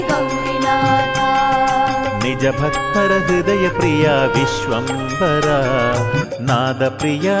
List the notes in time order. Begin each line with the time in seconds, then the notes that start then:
0.00 C5
2.51 C#5
3.43 C5
3.73 A#4
4.97 D#5
5.63 C#5
5.95 B4